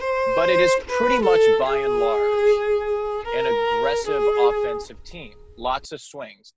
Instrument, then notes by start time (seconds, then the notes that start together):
violin
0.00 C5
0.88 B4
1.22 A4
1.65 G#4
3.24 A#4
4.04 G#4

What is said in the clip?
But it is pretty much by and large an aggressive offensive team. Lots of swings.